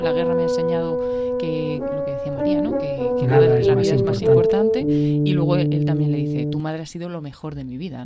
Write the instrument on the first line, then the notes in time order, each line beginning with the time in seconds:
tuba
0.00 B3
1.79 C#4
2.37 D4
2.70 C#4
2.98 B3
3.31 A3
3.60 G3
4.21 A3
4.80 D3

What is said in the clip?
La guerra me ha enseñado que, lo que decía María, ¿no? Que, que Nada nada, la vida es más importante. Y luego él también le dice, tu madre ha sido lo mejor de mi vida,